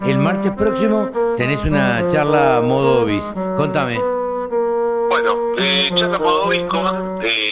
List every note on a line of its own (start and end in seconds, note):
0.00 0.56 G3
0.56 1.12 C4
1.13 1.38 A#3
1.38 1.66 G#3
1.70 1.95 G3
1.95 2.23 F3
2.25 2.80 D#3
2.80 3.06 A#3
3.06 3.34 G#3
3.34 3.90 F#3
3.93 4.49 B3
4.49 5.57 A#3
5.57 5.85 F#3
5.89 6.17 F3
6.17 6.43 D#3
6.43 6.70 F3
6.70 7.26 F#3